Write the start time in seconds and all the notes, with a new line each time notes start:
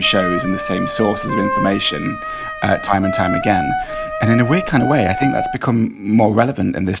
0.01 D#5
0.43 D5
1.28 C5
1.69 D#5
3.01 E5
3.42 F#5
3.85 D#5
4.73 F#5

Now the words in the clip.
shows and the same sources of information uh, time and time again. And in a weird kind of way, I think that's become more relevant in this